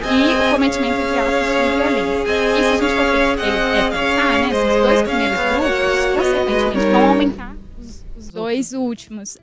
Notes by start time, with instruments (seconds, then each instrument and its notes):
0.00 cello C4, viola G#4, violin D#5 G#5
0.57 cello C#4, violin C#5 F5
2.24 cello C4, violin D#5 G#5
2.80 cello C#4, violin C#5 F5
3.37 cello C4, violin D#5 F#5
3.90 cello C#4, violin C#5 F5
4.50 cello G#3, violin C5 D#5
5.04 cello C#4, violin C#5 F5
5.35 cello B3
5.61 cello A#3, viola F#4, violin F#5
6.19 cello B3, violin D#5
6.46 cello G#3, violin B4
6.72 cello G3, viola D#4, violin A#4 C#5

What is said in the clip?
E o cometimento de atos de violência. E se a gente for pe- pe- é, pensar, né? Assim, os dois primeiros grupos, consequentemente, vão aumentar os, os Os dois últimos.